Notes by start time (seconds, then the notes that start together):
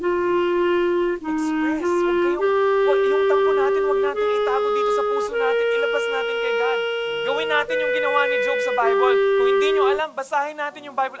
0.00 F4
1.21 D#4
1.80 F4
2.37 G4
4.12 G#4
5.30 A#4
7.67 B4
8.82 G4